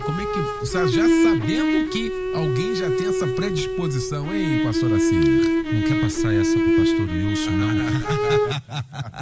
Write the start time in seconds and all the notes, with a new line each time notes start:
0.00 G#4
0.71 F#4
0.92 E4
1.43 D#4
1.86 F#4
4.25 D#4
4.72 E4
5.64 D#4
6.16 E4
7.07 D#4
8.03 G#4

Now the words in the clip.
Como é que. Já sabendo que alguém já tem essa predisposição, hein, pastor Acir? Não quer passar essa pro pastor Wilson, não?